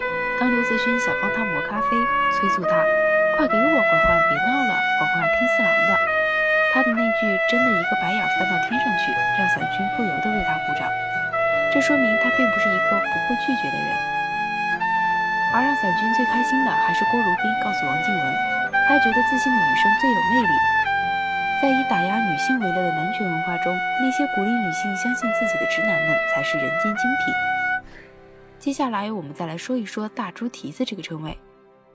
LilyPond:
\new Staff \with { instrumentName = "trumpet" } { \time 4/4 \tempo 4 = 69 b'2 cis''4 dis''4 | e''4 fis''4 e''4 dis''4 | e''4 fis''4 gis''4 fis''4~ | fis''4 e''2 gis''4~ |
gis''4 a''2. | fis''4. g''8 a''4 ais''8 a''8 | g''2 fis''2~ | fis''4 e''2 fis''4 | }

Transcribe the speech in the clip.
当刘泽轩想帮他磨咖啡，催促他：“快给我欢欢，别闹了，欢欢听四郎的。”他的那句真的一个白眼翻到天上去，让伞君不由得为他鼓掌。这说明他并不是一个不会拒绝的人。而让伞君最开心的还是郭如冰告诉王静雯，他觉得自信的女生最有魅力。在以打压女性为乐的男权文化中，那些鼓励女性相信自己的直男们才是人间精品。接下来，我们再来说一说“大猪蹄子”这个称谓。